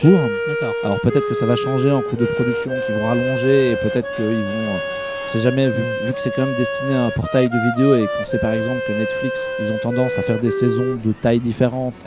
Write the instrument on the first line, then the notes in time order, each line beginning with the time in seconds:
clarinet
0.00 A#4
1.06 G#4
2.15 A#4
2.66 C5
4.01 C#5
5.60 C5
6.12 C#5
7.21 D#5
7.50 F5
7.75 D#5
7.99 D5
8.27 C5
9.88 B4
10.44 G4